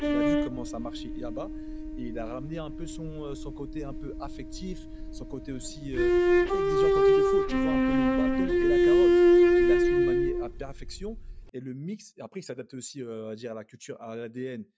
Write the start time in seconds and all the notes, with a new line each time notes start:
0.00 D4
0.47 D#4
5.96 F4
6.48 G4
7.48 C4
8.48 F4